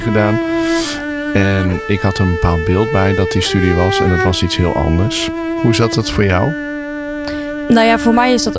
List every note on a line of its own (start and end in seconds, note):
0.00 0.83 E4
0.83 1.69 D4
1.71 3.43 A4
3.45 4.07 G4
4.07 4.28 F#4
4.28 6.00 E4
6.00 8.56 D4